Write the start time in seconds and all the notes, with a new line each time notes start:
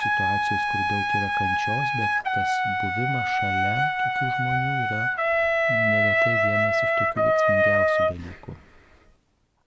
0.00 G#5
2.24 F#5
5.17 E5
7.16 D#5